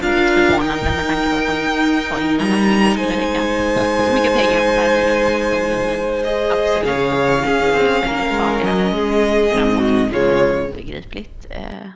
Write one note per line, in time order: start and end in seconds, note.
0.00 0.59 D4
0.00 0.60 F4
0.00 2.97 A#4
0.00 0.60 F5
0.60 2.39 D#4
0.60 6.25 D#4
0.60 2.38 G5
2.38 2.96 G3
2.38 2.96 A#5
2.96 6.82 G#3
2.96 6.83 C5
2.96 6.23 G#5
6.24 7.41 G#4
6.24 6.83 D#5
6.84 7.43 C#3
6.84 7.45 C#5
6.84 8.63 F5
7.41 9.49 C#4
7.41 7.73 C#4
7.41 8.04 G#4
7.73 8.03 C4
8.05 8.30 A#3
8.05 8.94 A#4
8.30 8.60 G#3
8.62 8.91 F#3
8.62 10.12 D#5
8.91 9.50 G#3
8.91 9.78 G#4
9.50 10.11 G#2
9.50 10.10 C4
9.78 10.07 F#4
10.11 10.71 C#3
10.11 10.71 G#3
10.11 10.70 F4
10.11 10.72 C#5